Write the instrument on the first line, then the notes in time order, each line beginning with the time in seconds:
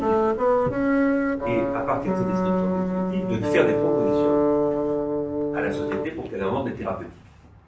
bassoon
0.00 A3
0.37 B3
0.69 C#4
1.38 C#3
2.05 F#3
3.39 D3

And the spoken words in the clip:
ces dispositifs. Et à partir de ces descriptions des dispositifs, de faire des propositions à la société pour qu'elle invente des thérapeutiques,